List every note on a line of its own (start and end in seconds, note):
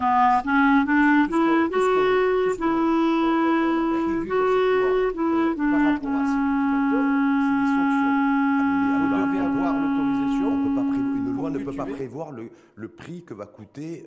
0.00 0.42 B3
0.44 0.85 C#4
0.85 1.28 D4
1.28 1.69 E4
1.69 2.55 F#4
2.58 4.26 E4
4.26 5.12 F#4
5.14 5.55 E4
5.55 5.98 D4
6.00 12.00 C#4